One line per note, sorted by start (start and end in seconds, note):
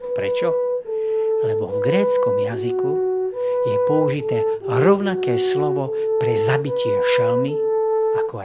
0.00 0.83 B4
0.85 1.68 A4
1.68 2.50 B4
2.50 3.32 F#4
3.32 4.16 B4
4.18 4.59 A4
4.61 4.98 G4
4.98 5.82 F#4
5.84 6.65 A4
6.65 7.47 B4
7.47 8.31 A4